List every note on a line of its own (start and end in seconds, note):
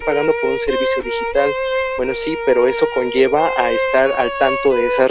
0.00 0.67 A#4
0.67 1.01 C5
1.02 1.33 A#4
1.33 2.00 C5
2.01 3.35 A#4
3.35 4.03 C5
4.03 4.69 C#5
4.69 5.03 B4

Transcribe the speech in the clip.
pagando por un servicio digital. Bueno, sí, pero eso conlleva a estar al tanto de esas